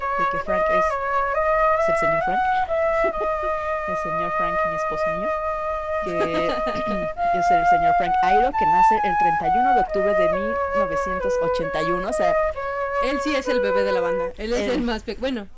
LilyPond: \new Staff \with { instrumentName = "flute" } { \time 4/4 \tempo 4 = 134 cis''4 dis''4 cis''4 dis''4 | e''4 fis''4 e''4 dis''4~ | dis''1~ | dis''1 |
f''2 fis''4 a''4 | gis''4 fis''4 dis''4 cis''4~ | cis''4 b'4 cis''4 dis''4 | cis''2 b'2 | }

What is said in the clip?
de que Frank es, es el señor Frank. el señor Frank, mi esposo mío que es el señor Frank Airo, que nace el 31 de octubre de 1981. O sea, él sí es el bebé de la banda. Él es el más pequeño. Bueno,